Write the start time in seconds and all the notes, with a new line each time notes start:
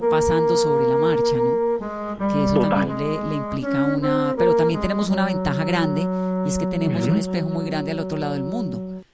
0.00 A#3
1.79 G#3
2.19 G3
2.87 G#3
3.61 C#4
4.01 C4
4.36 A#3
4.72 G#3
5.07 F#3